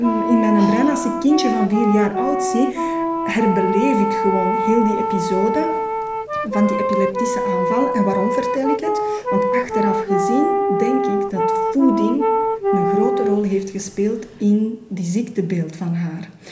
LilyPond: \new Staff \with { instrumentName = "saxophone" } { \time 4/4 \tempo 4 = 143 e'2. fis'4 | gis'4 fis'4. e'4. | a'1~ | a'2. d''8 c''8~ |
c''4 b'2.~ | b'8 a'8 gis'4 b'4 a'4 | g'2. a'4 | e'4 a'4 g'2 | }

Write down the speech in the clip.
in mijn brein. Als ik kindje van vier jaar oud zie, herbeleef ik gewoon heel die episode van die epileptische aanval. En waarom vertel ik het? Want achteraf gezien denk ik dat voeding een grote rol heeft gespeeld in die ziektebeeld van haar.